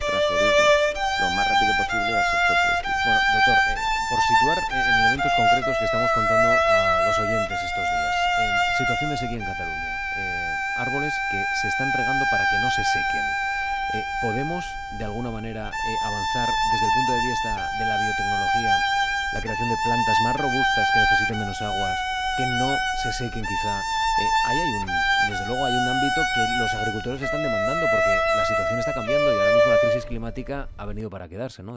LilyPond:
\new Staff \with { instrumentName = "violin" } { \time 4/4 \tempo 4 = 64 d''4 g''4 f''4 g''4 | a''4 g''8 f''8 e''2 | f''2 g''2~ | g''1~ |
g''8. a''2 g''4~ g''16~ | g''8. a''4 g''4 fis''4~ fis''16~ | fis''4 a''4. g''8 fis''4~ | fis''4 e''2 d''4 | }